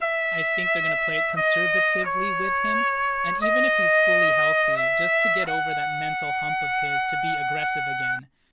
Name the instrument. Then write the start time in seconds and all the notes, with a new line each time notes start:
trumpet
0.00 E5
1.36 D#5
2.05 C#5
3.41 D#5
4.76 E5
5.46 F#5